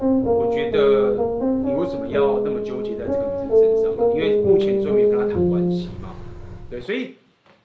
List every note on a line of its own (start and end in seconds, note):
0.00 0.23 C4
0.25 0.71 A#3
0.71 1.17 G#3
1.17 1.40 A#3
1.40 1.63 C4
1.63 2.10 C#4
2.11 3.04 G#3
3.06 3.49 C#4
3.49 3.96 A3
3.97 4.20 A#3
4.20 4.43 G#3
4.44 4.88 G3
4.88 5.34 G#3
5.34 5.81 F3